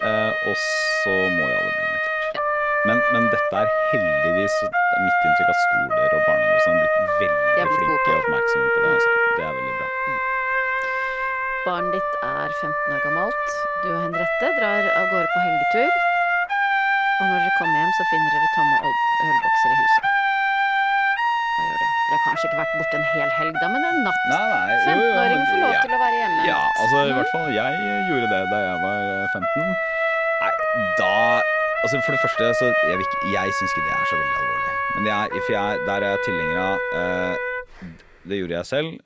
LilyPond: \new Staff \with { instrumentName = "trumpet" } { \time 4/4 \tempo 4 = 51 dis''2 d''4 dis''4 | f''4 dis''4 d''8 c''8 ais'4 | c''2 d''2 | e''4 f''4 g''4 a''4 |
ais''8 a''8 g''4 ais''4 e''4 | fis''4 g''4 a''4 fis''4~ | fis''4 e''4 dis''4 e''8 dis''8 | cis''2 b'2 | }